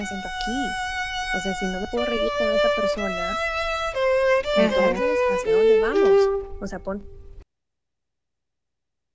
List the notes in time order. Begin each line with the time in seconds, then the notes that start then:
0.00 F#5
1.96 D5
2.97 E5
3.94 C5
4.43 D5
4.69 C5
4.95 B4
5.45 A4
5.91 G4